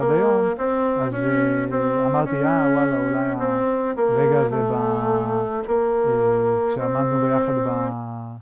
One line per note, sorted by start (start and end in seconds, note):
0.00 0.56 A#3
0.57 1.11 C4
1.11 1.68 C#4
1.70 2.24 C4
2.24 3.37 C#4
3.39 3.95 C4
3.96 4.50 A#3
4.50 5.63 A3
5.67 6.78 A#3
6.78 7.91 C4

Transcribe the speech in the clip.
עד היום, אז אה, אמרתי, אה, וואלה, אולי הרגע הזה ב... אה, כשעמדנו ביחד ב...